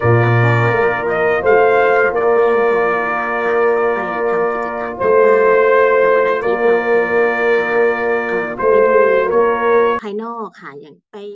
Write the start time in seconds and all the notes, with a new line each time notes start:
0.00 A#2 F4 A#4 D5
0.72 A#3
1.08 D#5
1.42 A3 C5 F5
2.11 A#3 A#4 D5
4.97 A3 C5
6.41 A#3 A#4 D5
8.58 A3 C5
9.25 A#3 A#4 C#5